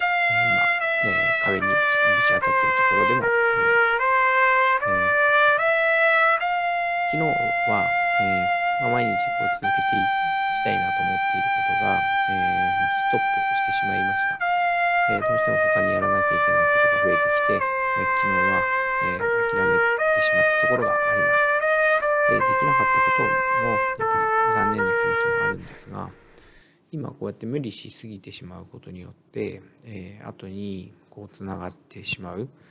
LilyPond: \new Staff \with { instrumentName = "trumpet" } { \time 4/4 \tempo 4 = 75 f''4 e''4 d''4 c''4 | ais'4 c''4 d''4 e''4 | f''1 | g''1~ |
g''2 f''4 dis''4 | d''2 c''2 | ais'4 dis''4 d''4 dis''8 d''8 | c''2 a'4 ais'4 | }